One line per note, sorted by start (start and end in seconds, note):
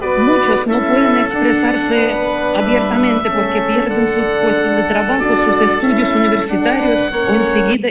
0.00 0.66 B3
0.00 0.65 F#4
0.00 0.65 B4
0.00 0.65 D5
0.66 1.31 C#4
0.66 1.30 E4
0.66 1.94 A4
0.66 1.29 E5
1.29 3.26 D4
1.29 1.94 D4
1.29 2.58 F#5
1.94 2.58 B3
1.94 3.23 B4
2.59 3.24 G3
2.59 3.89 E5
3.24 3.86 A3
3.24 3.90 C#4
3.24 6.78 A4
3.86 5.15 D3
3.86 5.17 D4
3.86 5.18 F#5
5.17 5.81 D4
5.17 5.81 F#4
5.17 5.82 D5
5.81 6.45 C#4
5.81 6.46 E4
5.81 6.47 E5
6.48 7.12 D4
6.48 7.11 D4
6.48 7.74 F#5
6.78 7.10 B4
7.11 7.74 A#3
7.11 7.74 C#4
7.11 7.74 C#5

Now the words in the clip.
Muchos no pueden expresarse abiertamente porque pierden su puesto de trabajo, sus estudios universitarios o enseguida